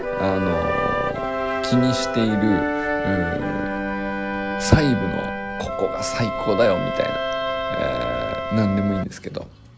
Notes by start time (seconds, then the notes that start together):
0.00 B3 G4 B4 D5
0.55 D5
1.13 C4 C5 E5
1.70 B4
2.25 D4 A4 F#5
3.38 G3 B4 G5
4.53 G4
5.64 C4 C5 E5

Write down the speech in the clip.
あの気にしている細部のここが最高だよみたいな、えー、何でもいいんですけど